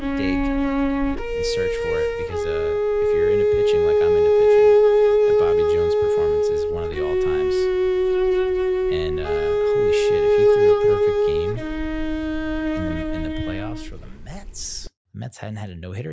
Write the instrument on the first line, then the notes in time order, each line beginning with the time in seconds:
viola
0.00 C#4
1.18 A#4
2.30 G#4
6.93 F#4
9.24 G#4
11.55 D#4